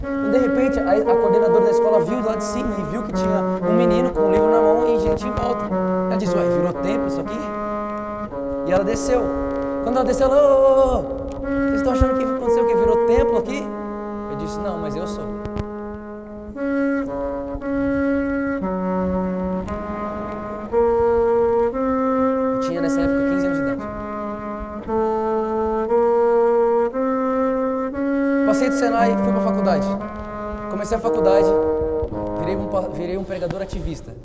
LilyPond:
\new Staff \with { instrumentName = "bassoon" } { \time 4/4 \tempo 4 = 58 cis'4 ais4 gis4 fis8 f8 | dis4 gis8 fis8 f8 cis8 gis4 | cis2. cis'8 c'8 | ais4 gis2. |
cis'8 cis8 cis'4 fis4 gis4 | ais4 c'4 cis'4 gis4 | a4 ais4 c'4 cis'4 | g4 gis4 dis4 gis,4 | }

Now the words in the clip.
Então de repente a, a coordenadora da escola viu lá de cima e viu que tinha um menino com um livro na mão e gente em volta. Ela disse, ué, virou templo isso aqui? E ela desceu. Quando ela desceu, ela, ô, ô, ô, vocês estão achando que aconteceu o quê? Virou templo aqui? Eu disse, não, mas eu sou. Eu tinha nessa época 15 anos de idade. Passei do Senai, fui para a faculdade. Comecei a faculdade, virei um, virei um pregador ativista.